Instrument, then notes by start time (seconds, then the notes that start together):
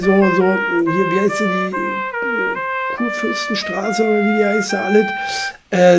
trumpet
0.02 D5
0.21 C5
0.40 A#4
0.86 C5
1.28 D5
1.72 C5
2.12 A#4
2.55 C5
2.97 D5
3.61 D#5
3.83 F5
4.68 G5